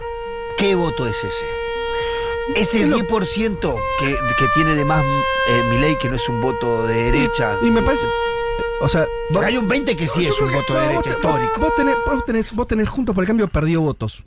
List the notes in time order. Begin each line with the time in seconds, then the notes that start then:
0.00 A#4
3.74 C5
4.10 D5
4.76 C5
6.15 A#4
10.23 C5
10.92 A#4
11.25 A4
11.58 A#4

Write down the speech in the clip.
qué voto es ese? Ese Es lo- 10% que, que tiene de más eh, Milei, que no es un voto de derecha. Y, me parece, o sea, Porque hay un 20 que sí es un que- voto no, de vos derecha histórico. Vos, vos tenés, vos tenés, vos tenés Juntos por el Cambio perdió votos.